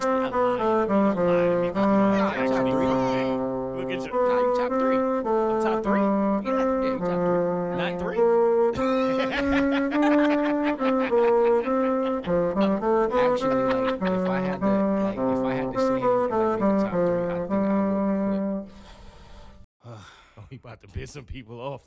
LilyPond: \new Staff \with { instrumentName = "bassoon" } { \time 4/4 \tempo 4 = 103 c'8 b8 a8 g8 f4 g4 | c2. b4 | c'4 a4 g4 c'4 | f2 ais4 c'4 |
cis'4 d'4. c'8 ais4 | c'4 f8 g8 a8 b8 c'4 | fis4 g4 c4 c'8 b8 | a8 g8 f4 g2 | }